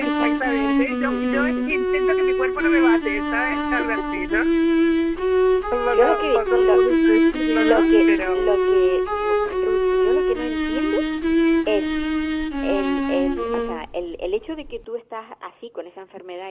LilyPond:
\new Staff \with { instrumentName = "viola" } { \time 4/4 \tempo 4 = 139 d'4 cis'4 b2 | fis'2 e'4 d'4~ | d'2 e'2 | fis'4 gis'2 fis'4 |
e'4 dis'4 e'4 fis'4~ | fis'4 gis'4 fis'2 | dis'2 e'4 dis'4~ | dis'4 cis'2 ais4 | }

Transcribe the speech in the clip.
Exactamente. Yo, Sí, sí, yo sí. es que intento que mi cuerpo no me mate, ¿sabes? Algo así, ¿no? Yo lo que- un poco lo- bonito decirlo, lo ¿no? que Pero lo que Ruth yo lo que no entiendo es el el o sea el el hecho de que tú estás así con esa enfermedad